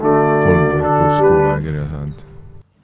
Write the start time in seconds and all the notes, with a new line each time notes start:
0.00 D3 A3 F#4 D5
0.79 D4 A4
1.17 G3 G4 B4